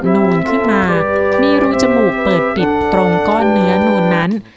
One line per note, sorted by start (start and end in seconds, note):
0.00 0.85 C4
0.00 0.44 E4
0.00 0.42 G4
0.00 0.88 E5
0.44 0.86 F4
0.44 0.87 A4
0.86 1.71 G3
0.86 2.55 G4
0.86 1.72 B4
0.86 1.72 D5
1.71 2.55 C4
1.71 2.14 C5
1.71 2.57 E5
2.15 2.54 B4
2.54 4.24 D4
2.54 3.37 D4
2.54 3.38 A4
2.54 3.41 F#5
3.37 4.21 G3
3.37 4.24 B4
3.37 4.24 G5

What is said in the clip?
นูนขึ้นมามีรูจมูกเปิดปิดตรงก้อนเนื้อนูนนั้น